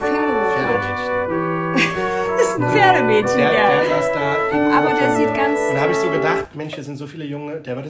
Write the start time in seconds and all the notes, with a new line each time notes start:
0.00 D4 F#4 A4 D5
0.31 C#4
0.63 B3 B4
1.27 E3 G4 C#5
1.94 F#3 F#4 A#4
2.27 E4
2.57 B2 D4 F#4 B4
3.21 B3 F#4 B4 D5
3.86 C#4 E4 E5
4.17 A4
4.50 D4 F#5
5.15 A3 E5
5.52 B4
5.80 C#4 A4
6.12 G4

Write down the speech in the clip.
Pferdehof hat. Pferdemädchen. Das ist ein Pferdemädchen, Der, der. der saß da gegenüber Aber der sieht mir. ganz- Und da habe ich so gedacht, Mensch, hier sind so viele Junge, der würde